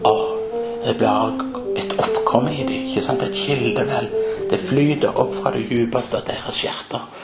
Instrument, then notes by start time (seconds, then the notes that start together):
tuba
0.00 A3
0.50 A#3
1.00 C4
1.52 B3
1.63 G3
2.04 A3
2.30 B3
2.57 C4
3.07 G3
3.57 G#3
4.10 A3
4.37 G3
4.61 F#3
5.15 G3